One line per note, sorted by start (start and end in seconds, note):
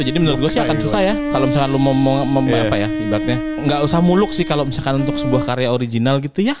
0.00 1.09 D#4
1.09 1.64 D4
1.64 4.94 D#4
4.97 5.49 D4